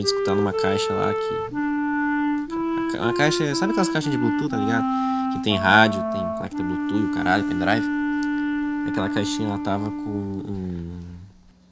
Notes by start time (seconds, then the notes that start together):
0.00 G4
0.50 A4
1.51 D4
2.47 E4
2.98 F4
3.48 E4
3.99 D4
4.46 C4
5.46 A3
6.51 D4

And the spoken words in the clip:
escutar numa caixa lá que. Uma caixa. Sabe aquelas caixas de Bluetooth, tá ligado? Que tem rádio, tem conecta Bluetooth, o caralho, pendrive. Aquela caixinha ela tava com um.